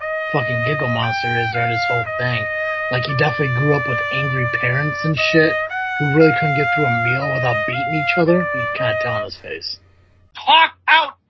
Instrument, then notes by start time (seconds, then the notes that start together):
trumpet
0.00 D#5
1.02 G5
1.53 F5
2.05 D#5
3.08 D5
5.16 D#5
5.69 F#5
6.20 F5
7.21 D#5
7.72 F5
8.26 D5
8.76 D#5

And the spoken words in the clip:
fucking Giggle Monster is during this whole thing. Like he definitely grew up with angry parents and shit who really couldn't get through a meal without beating each other. You can kind of tell on his face. talk out